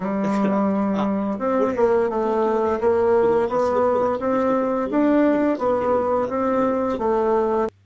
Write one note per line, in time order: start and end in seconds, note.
0.00 1.38 G3
1.38 1.73 C4
1.76 2.09 A#3
2.09 2.79 A3
2.80 3.49 A#3
3.49 4.18 B3
4.19 4.89 C4
4.91 5.58 D4
5.58 6.28 B3
6.29 6.98 C4
6.98 7.68 A3